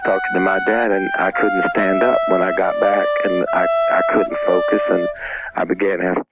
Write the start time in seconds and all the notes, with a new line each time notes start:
0.00 F#5
0.88 G5
1.31 F5
1.74 E5
2.61 D5
3.45 E5
4.29 D5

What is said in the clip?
talking to my dad and I couldn't stand up when I got back and I I couldn't focus and I began to have